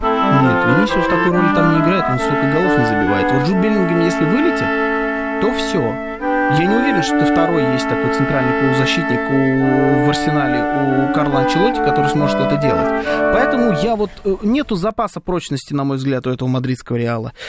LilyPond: <<
  \new Staff \with { instrumentName = "flute" } { \time 4/4 \tempo 4 = 138 a'4. b'8 c''4 d''4 | e''2 fis''2 | e''1~ | e''2~ e''16 g''4.~ g''16~ |
g''16 fis''4 e''2~ e''8.~ | e''2 fis''2~ | fis''2 g''4 fis''4 | e''2 d''2 | }
  \new Staff \with { instrumentName = "oboe" } { \time 4/4 e'4 f'4 g'8 a'8 g'8 f'8 | e'4 a'2 gis'4 | a'1~ | a'2~ a'16 g'4 a'8.~ |
a'1~ | a'1~ | a'2 b'4 fis'4 | b'4 a'8 g'8 fis'2 | }
  \new Staff \with { instrumentName = "clarinet" } { \time 4/4 c'4. d'8 e'4 d'4~ | d'8 b8 cis'4 d'2 | cis'1~ | cis'2~ cis'16 d'4 e'8.~ |
e'16 d'4 cis'2~ cis'8.~ | cis'2 d'2~ | d'1~ | d'4 cis'4 a2 | }
  \new Staff \with { instrumentName = "bassoon" } { \time 4/4 a8 g8 f4 e8 f8 g4 | gis4 a4 d4 b4 | a1~ | a2~ a16 b4 cis'8.~ |
cis'16 d'4 a2~ a8.~ | a2 d2 | d'4 cis'4 b4 a4 | g4 a4 d2 | }
>>